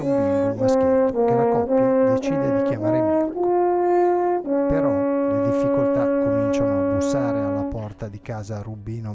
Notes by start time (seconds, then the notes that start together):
0.00 C#4
0.58 C4
1.13 A#3
1.67 C4
2.21 C#4
2.77 D#4
3.34 F4
4.44 C#4